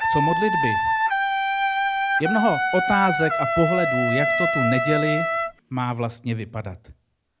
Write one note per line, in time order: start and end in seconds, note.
0.00 1.10 A5
1.10 2.21 G5
2.23 3.29 F#5
3.29 5.52 E5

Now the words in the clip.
Co modlitby? Je mnoho otázek a pohledů, jak to tu neděli má vlastně vypadat.